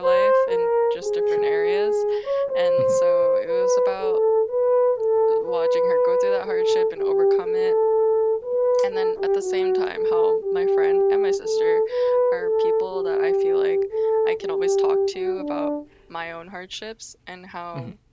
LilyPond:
\new Staff \with { instrumentName = "horn" } { \time 4/4 \tempo 4 = 121 c''4 ais'4 gis'2~ | gis'8 cis''8 c''2 b'4 | a'4 b'4 a'4 b'4~ | b'4 a'4 g'4 a'4~ |
a'4 b'4 a'8 g'8 fis'4 | a'4 g'2 a'4 | b'4 a'4 g'2 | a'4 g'4. fis'8 d'4 | }